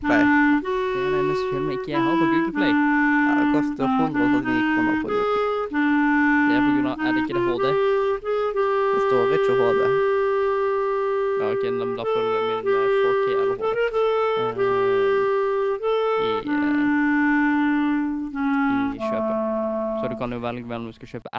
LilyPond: \new Staff \with { instrumentName = "clarinet" } { \time 4/4 \tempo 4 = 95 d'4 fis'2 e'4 | d'2 c'8 d'8 dis'4 | gis'4 d'2 dis'8 f'8 | g'4 gis'8 g'2~ g'8~ |
g'2. a'4 | g'4. a'16 ais'16 a'4 g'4~ | g'4 a'4 d'2~ | d'4 cis'4 a2 | }